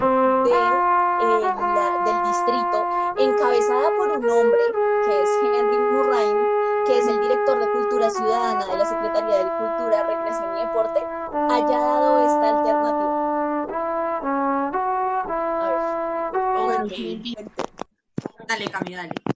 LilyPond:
\new Staff \with { instrumentName = "trombone" } { \time 4/4 \tempo 4 = 114 c'4 f'4.~ f'16 fis'16 f'4~ | f'2 gis'2 | ais'4 gis'2.~ | gis'2.~ gis'8 fis'8~ |
fis'8 e'2.~ e'8~ | e'4. d'2~ d'8~ | d'2 e'4 cis'4 | fis'4 e'2 fis'4 | }